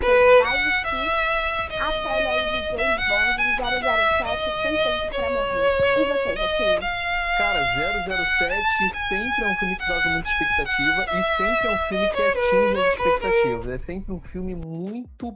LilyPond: \new Staff \with { instrumentName = "violin" } { \time 4/4 \tempo 4 = 141 b'4 fis''4 e''2 | dis''2~ dis''8 e''8 fis''4 | gis''8 fis''8 e''4 dis''2 | cis''2. dis''4 |
f''2. fis''4 | a''4 gis''2 fis''4 | gis''4 fis''4 e''2 | dis''8 cis''8 b'4 cis''8 b'8 ais'4 | }